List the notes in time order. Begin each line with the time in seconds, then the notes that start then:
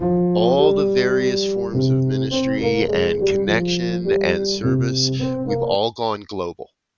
0.00 F3
0.56 G3
1.73 C3
2.31 C4
2.61 A#3
2.87 G#3
3.20 G3
3.46 F3
4.04 G3
4.63 C3
5.19 C4
5.48 A#3